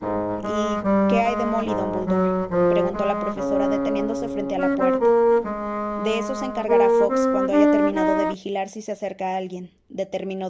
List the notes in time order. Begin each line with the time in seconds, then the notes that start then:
0.01 G#2
0.43 G#3
0.83 G3
1.23 G#3
1.64 G#2
2.06 F#3
2.50 F3
2.93 G#3
3.34 C#3
4.56 C#4
4.79 C4
4.99 A#3
5.44 G#3
6.67 A#3
7.08 C4
7.51 D4
7.93 D#4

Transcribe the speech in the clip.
¿Y qué hay de Molly, Dumbledore? preguntó la profesora deteniéndose frente a la puerta. De eso se encargará Fox cuando haya terminado de vigilar si se acerca alguien, determinó